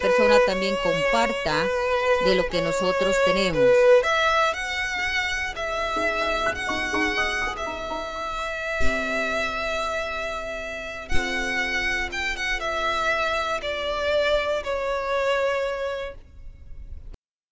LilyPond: \new Staff \with { instrumentName = "violin" } { \time 4/4 \tempo 4 = 119 b'4 cis''2 b'4~ | b'4 cis''2 b'4 | e''4 fis''2 e''4~ | e''4 fis''2 e''4~ |
e''1~ | e''2 fis''2 | g''8 fis''8 e''2 d''4~ | d''4 cis''2. | }